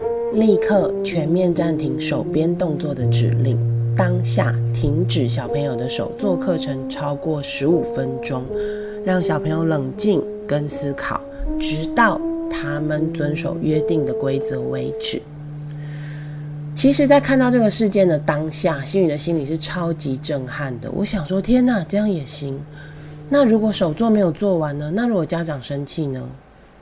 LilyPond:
\new Staff \with { instrumentName = "tuba" } { \time 4/4 \tempo 4 = 80 ais8 a8 g8 f8 dis4 f4 | ais,2.~ ais,16 ais8.~ | ais16 c'4 cis'4 ais4 gis8.~ | gis16 g4 gis4 cis'4 dis'8.~ |
dis'16 e'4 e4 a4.~ a16~ | a16 d2.~ d8.~ | d1~ | d1 | }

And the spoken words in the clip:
立刻全面暂停手边动作的指令，当下停止小朋友的手作课程超过十五分钟，让小朋友冷静跟思考，直到他们遵守约定的规则为止。其实，在看到这个事件的当下，心宇的心里是超级震撼的。我想说，天哪，这样也行？那如果手作没有做完呢？那如果家长生气呢？